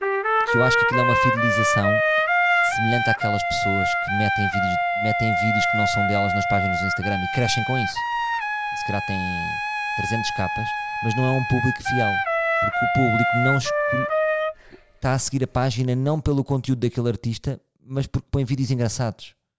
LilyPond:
\new Staff \with { instrumentName = "trumpet" } { \time 4/4 \tempo 4 = 132 g'8 a'8 ais'4 c''4 d''4 | dis''4 f''4 g''4 f''4~ | f''4 g''4 f''2~ | f''2.~ f''8 g''8~ |
g''4. ais''4 gis''4.~ | gis''1~ | gis''2 g''4 e''4 | f''2 d''4 dis''4 | }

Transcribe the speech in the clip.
que eu acho que aquilo é uma fidelização semelhante àquelas pessoas que metem vídeos, metem vídeos que não são delas nas páginas do Instagram e crescem com isso. E se calhar tem 300 capas, mas não é um público fiel, porque o público não escolhe, está a seguir a página não pelo conteúdo daquele artista, mas porque põe vídeos engraçados.